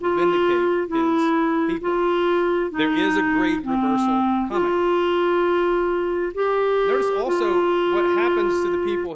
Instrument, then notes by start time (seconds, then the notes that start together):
clarinet
0.00 F4
0.87 E4
1.81 F4
2.70 D#4
3.62 C4
4.50 F4
6.34 G4
7.25 F4